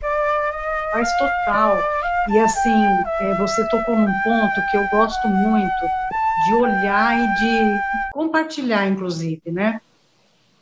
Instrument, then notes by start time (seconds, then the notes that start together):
flute
0.01 D5
0.51 D#5
1.01 F5
1.52 D5
2.02 F5
2.29 A5
2.54 G5
3.05 E5
4.06 G5
5.08 F#5
6.10 A5
6.62 G5